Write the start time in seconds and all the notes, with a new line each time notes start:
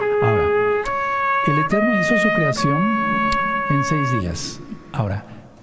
0.00 G#4
0.84 C#5
1.70 D#5
2.56 C#5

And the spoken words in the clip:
Ahora, el Eterno hizo su creación en seis días. Ahora,